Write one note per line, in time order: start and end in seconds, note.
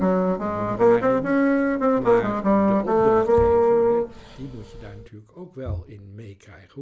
0.00 0.38 F#3
0.38 0.78 G#3
0.78 0.98 A#3
1.01 1.21 C4
1.22 1.79 C#4
1.79 2.00 C4
2.04 2.22 A#3
2.22 2.42 G#3
2.43 2.84 G3
2.85 3.25 A3
3.25 4.07 A#3